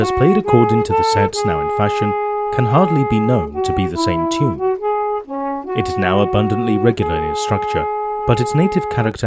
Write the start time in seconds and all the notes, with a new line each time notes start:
0.00 F#4
0.43 G#4
0.87 A4
1.32 G#4
3.49 F#4
3.91 E4
4.56 F#4
4.78 G#4
5.24 C#4
5.64 F#4
6.96 G#4